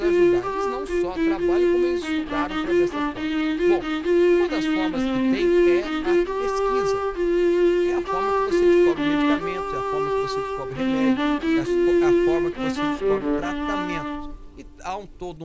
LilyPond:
\new Staff \with { instrumentName = "viola" } { \time 4/4 \tempo 4 = 134 f'4 g'4 f'8 e'8 f'4~ | f'8 dis'8 d'8 dis'8 f'8 d'8 dis'4 | f'8 dis'8 f'4 dis'4 c'4 | f'4 dis'8 f'8 g'2 |
f'2 g'4 f'4 | d'4 g'2. | c'4 d'8 e'8 f'2 | c'8 d'8 g8 d8 d'2 | }